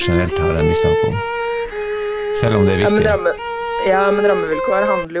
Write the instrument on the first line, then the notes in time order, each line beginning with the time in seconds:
violin
0.00 F4
0.29 G4
0.57 A4
1.11 A#4
1.69 G#4
3.37 A#4
3.91 G#4
4.51 C5